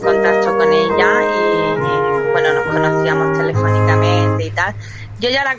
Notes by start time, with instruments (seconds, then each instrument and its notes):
0.00 tuba G3, trombone A#3, horn A#4, trumpet D#5
0.45 trumpet C#5
0.89 tuba G#3, trombone D#4, trumpet C5
1.32 horn G#4
1.75 tuba C#3, trombone F4, trumpet A#4
2.22 trombone A#3
2.64 tuba D#3, trombone D#4, horn G4
3.09 trombone C#4
3.52 tuba G#2, trombone C4, horn D#4, trumpet G#4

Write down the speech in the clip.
contacto con ella y, bueno, nos conocíamos telefónicamente y tal. Yo ya la